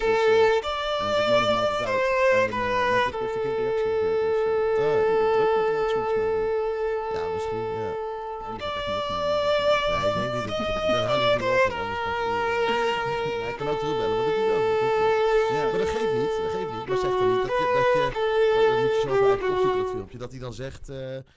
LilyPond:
\new Staff \with { instrumentName = "violin" } { \time 4/4 \tempo 4 = 96 a'4 d''2 c''4 | b'4 a'2.~ | a'1~ | a'4.~ a'16 d''2~ d''16~ |
d''8. dis''4 d''8 c''8 ais'4~ ais'16~ | ais'4.~ ais'16 a'2~ a'16~ | a'2. fis'4 | b'4 a'4. g'8 fis'4 | }